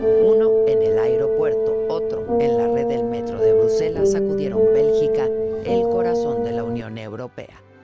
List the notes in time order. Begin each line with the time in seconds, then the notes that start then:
0.00 A3
2.27 A#3
3.37 A3
3.97 G3
4.52 A3
5.67 A#3